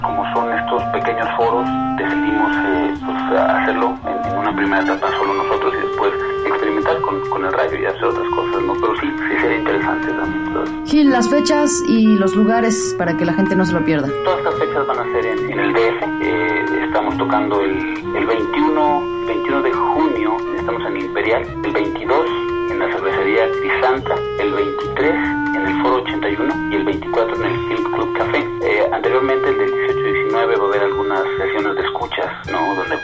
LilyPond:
\new Staff \with { instrumentName = "clarinet" } { \time 4/4 \tempo 4 = 60 ais4. c'8 d'4 c'4 | ais8 d'8 g'2. | f'4 dis'2 f'4 | fis'4 dis'4 gis'4 fis'8 f'8 |
dis'4 cis'8 dis'8 f'2~ | f'4. e'8 f'4 g'4 | gis'4 d'4 dis'4 f'4~ | f'4 g'2. | }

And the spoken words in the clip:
como son estos pequeños foros, decidimos eh, pues, hacerlo en, en, una primera etapa solo nosotros y después experimentar con, con, el rayo y hacer otras cosas, ¿no? Pero sí, sí sería interesante también. Entonces. Gil, las fechas y los lugares para que la gente no se lo pierda. Todas estas fechas van a ser en, en el DF. Eh, estamos tocando el, el 21, 21 de junio, estamos en Imperial, el 22 en la cervecería Crisanta, el 23 en el Foro 81 y el 24 en el Film Club Café. Eh, anteriormente, el del 18 y 19, va a haber algunas sesiones de escuchas, ¿no? Donde